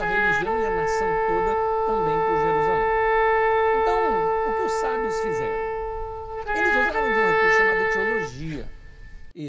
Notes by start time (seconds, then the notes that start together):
0.00 G#4
0.45 A4
6.46 G#4
6.93 A4